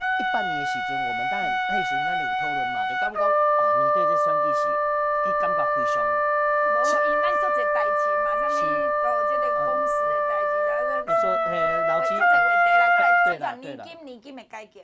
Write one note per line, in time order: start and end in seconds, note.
0.00 3.11 F#5
3.14 11.06 D5
11.07 12.20 E5
12.20 13.32 F5